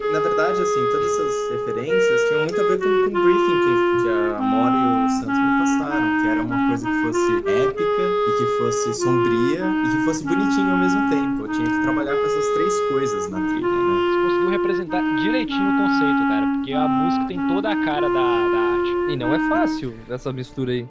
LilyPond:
\new Staff \with { instrumentName = "clarinet" } { \time 4/4 \tempo 4 = 97 gis'2. ais'4 | gis'8 fis'8 f'2 c'4~ | c'8 cis'4 dis'4 cis'8 dis'8 f'8 | g'8 gis'2 f'4 dis'8~ |
dis'8 cis'2 dis'4 gis'8~ | gis'4. dis'8 f'2 | dis'4 cis'2 c'4 | cis'8 dis'8 f'2 dis'4 | }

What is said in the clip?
Na verdade, assim, todas essas referências tinham muito a ver com, com o briefing que, que a Mora e o Santos me passaram, que era uma coisa que fosse épica e que fosse sombria e que fosse bonitinha ao mesmo tempo. Eu tinha que trabalhar com essas três coisas na trilha, né? Você conseguiu representar direitinho o conceito, cara, porque a música tem toda a cara da, da arte. E não é fácil essa mistura aí.